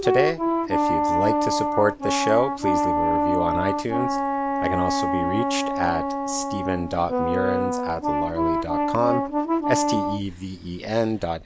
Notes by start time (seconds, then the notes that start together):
0.00 F#4
0.35 E4
0.66 D4
1.96 C#4
2.58 D4
3.85 C#4
7.05 B3
8.00 D4
8.32 E4
8.65 D4
8.96 C#4
9.29 D4
9.45 E4
9.59 D4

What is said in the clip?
today. If you'd like to support the show, please leave a review on iTunes. I can also be reached at steven.meurrens at larlee.com, S-T-E-V-E-N dot